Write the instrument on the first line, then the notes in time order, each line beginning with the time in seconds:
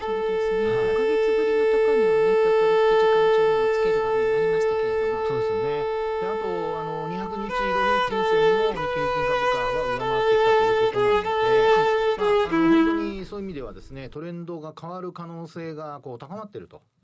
violin
0.00 A4
7.49 B4
8.10 A4
8.75 B4
9.99 A4
10.93 G#4
11.24 A4
12.18 G#4
12.50 E4